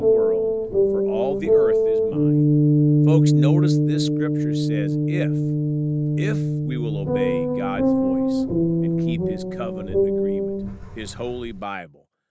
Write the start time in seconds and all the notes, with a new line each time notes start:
0.00 A3
0.72 G3
1.46 A3
2.11 D3
7.06 B3
7.77 C4
8.49 E3
9.18 F#3
9.92 G3